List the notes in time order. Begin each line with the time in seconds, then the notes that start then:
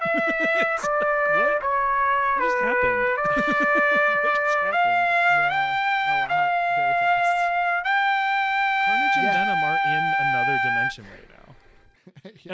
0.00 E5
0.82 D5
1.61 C#5
2.39 B4
3.16 D5
4.71 F5
5.49 G5
6.28 F5
7.83 G5